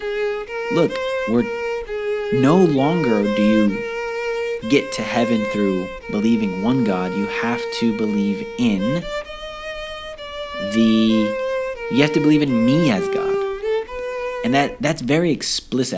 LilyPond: \new Staff \with { instrumentName = "violin" } { \time 4/4 \tempo 4 = 130 gis'4 ais'4 c''4 ais'4 | gis'2 ais'4 c''4 | ais'2 c''2~ | c''4 ais'2.~ |
ais'2. c''8 d''8 | dis''2 d''2 | c''4. ais'4. c''4 | g'4. a'8 b'2 | }